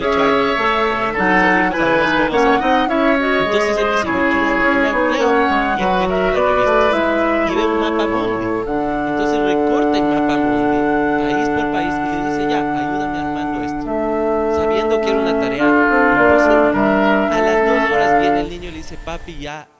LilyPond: <<
  \new Staff \with { instrumentName = "flute" } { \time 4/4 \tempo 4 = 104 e''2 fis''4 gis''4 | fis''4 e''8 dis''4. cis''4~ | cis''4 fis''4. e''8 d''4 | e''4 cis''2 fis''4~ |
fis''1~ | fis''1 | e''2. a'4 | d''4 e''2 f''4 | }
  \new Staff \with { instrumentName = "oboe" } { \time 4/4 cis''2 a'4 b'4 | cis''8 dis''8 cis''4. c''8 gis'4~ | gis'4 cis''4 b'8 ais'8 b'4~ | b'4 a'2.~ |
a'1~ | a'1~ | a'2. f'4~ | f'4 ais'4 a'2 | }
  \new Staff \with { instrumentName = "clarinet" } { \time 4/4 gis'4 a'4 dis'4 e'8 dis'8 | cis'8 dis'8 e'8 fis'8 gis'4 e'4~ | e'8 dis'8 cis'4 fis'2 | e'2. d'4~ |
d'1~ | d'1~ | d'2 cis'4 d'4~ | d'2~ d'8 cis'8 d'4 | }
  \new Staff \with { instrumentName = "bassoon" } { \time 4/4 cis'4 a4 fis4 e4 | ais8 c'8 cis'4 gis4 cis4 | cis'8 b8 ais8 gis8 fis4 b8 a8 | gis4 a4 a,4 d4~ |
d1~ | d1 | a2. d'8 c'8 | ais8 a8 g4 a4 d4 | }
>>